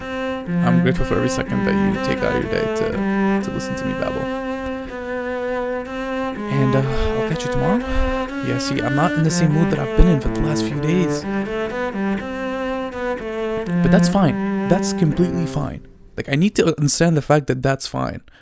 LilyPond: \new Staff \with { instrumentName = "cello" } { \time 4/4 \tempo 4 = 123 c'4 f4 c'4 g4 | c'8 b8 a4 g4 c'4~ | c'2 b2 | c'4 gis4 a4 b4 |
c'4 cis'4 d'4 f8 g8 | a4 a,4 d4 g8 a8 | b8 g8 c'4. b8 a4 | f4 g2 c4 | }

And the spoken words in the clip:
I'm grateful for every second that you take out of your day to to listen to me babble. And uh, I'll catch you tomorrow. Yeah, see, I'm not in the same mood that I've been in for the last few days. But that's fine. That's completely fine. Like I need to understand the fact that that's fine.